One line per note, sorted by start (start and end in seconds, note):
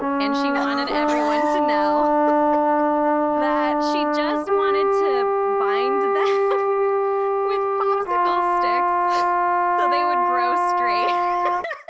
0.00 0.90 C#4
0.92 4.46 D4
4.46 8.04 G4
8.05 11.63 F4